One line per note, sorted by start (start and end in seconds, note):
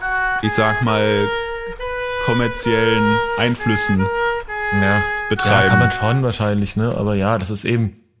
0.00 0.42 F#4
0.42 0.85 G#4
0.85 1.75 A#4
1.79 2.63 B4
2.63 3.53 A#4
3.58 3.98 G#4
3.98 4.42 A#4
4.47 5.35 G#4
5.35 6.25 F#4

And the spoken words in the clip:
ich sag mal, kommerziellen Einflüssen ja. betreiben. Ja, kann man schon wahrscheinlich, ne? Aber ja, das ist eben,